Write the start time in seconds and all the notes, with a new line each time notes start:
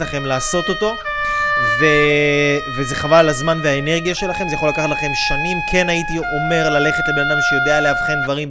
0.01 D#5
1.04 D5
2.08 D#5
4.16 G#5
6.21 F5